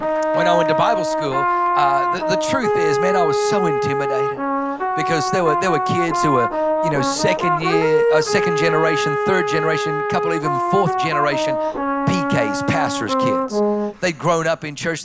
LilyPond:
\new Staff \with { instrumentName = "trombone" } { \time 4/4 \tempo 4 = 138 dis'2. f'4~ | f'4 dis'4 gis'2~ | gis'2 cis'4 fis'4~ | fis'8 f'8 fis'4 f'4 dis'4 |
cis'8 dis'8 f'8 fis'16 gis'16 ais'4 gis'4~ | gis'1 | f'4 fis'8 f'8 dis'4 cis'4~ | cis'2 c'4 gis4 | }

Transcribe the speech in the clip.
when I went to Bible school, uh, the, the truth is, man, I was so intimidated because there were there were kids who were you know second year, uh, second generation, third generation, couple even fourth generation PKs, pastors' kids. They'd grown up in church.